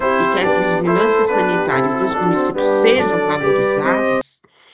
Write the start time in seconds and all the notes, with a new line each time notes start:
0.00 C4 E4 G4 C5
0.41 B3 D4 D5
0.85 A3 E4 A4 C5
1.27 B3 D4 B4
1.49 G4
1.68 C4 E4 A4
1.92 F#4
2.03 E4
2.12 D4 F#4
2.33 C4
2.53 G3 B3 D4 G4
2.96 F#3 D4 A4 D5
3.39 G3 G4 B4
3.82 C4 C5 D#5